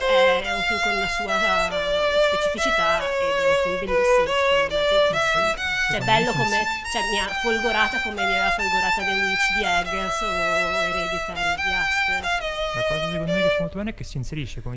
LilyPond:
\new Staff \with { instrumentName = "violin" } { \time 4/4 \tempo 4 = 140 c''4 f''2 e''4 | d''2 e''4 cis''4~ | cis''4 b'4 cis''4 d''4 | e''4 fis''4 a''2 |
ais''4 g''2 f''4 | a''4 g''4. f''8 e''4~ | e''2~ e''8 f''8 g''4~ | g''8 f''8 dis''2 d''4 | }